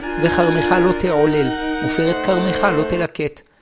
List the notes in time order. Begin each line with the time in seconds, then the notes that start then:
0.00 D4 F4 A#4 G#5
1.03 D#4 F#5
2.04 A3 C5